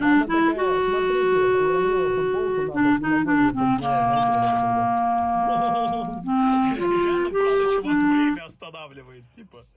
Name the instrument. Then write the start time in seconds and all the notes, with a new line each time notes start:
clarinet
0.00 D4
0.27 E4
0.55 F#4
2.72 D4
3.00 D#4
3.24 D4
3.53 C4
3.80 A#3
6.23 C4
6.76 F4
7.30 G4
7.83 D4